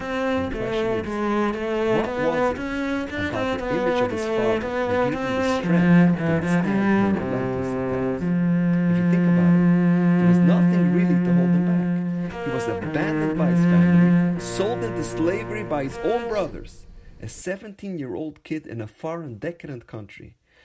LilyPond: \new Staff \with { instrumentName = "cello" } { \time 4/4 \tempo 4 = 117 c'4 a4 gis4 a4 | b4 cis'4 d'8 c'8 b4 | a4 b4 c'4 f4 | e8 f8 g4 c2 |
f1~ | f1 | ais4 dis4 f2 | ais,2. ais4 | }